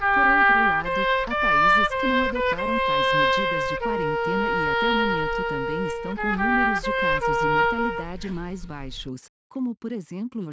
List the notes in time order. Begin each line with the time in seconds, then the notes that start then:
0.00 G4
0.84 C5
1.30 D5
1.90 C5
2.34 B4
2.57 C5
3.80 A#4
6.16 G#4
6.37 G4
6.83 C5
7.21 A#4